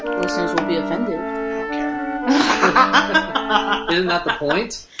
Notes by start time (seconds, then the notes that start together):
0.00 A#3 D4 F4 D5
0.28 A3
0.56 G3 A#4 E5
1.10 A3 C#4 A4
1.65 D4 F#5
1.95 C#4
2.20 B3 B4
2.49 A3
2.72 G3 E5
3.29 A3 C#4 A4
3.55 G4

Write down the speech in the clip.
listeners will be offended. I don't care. Isn't that the point?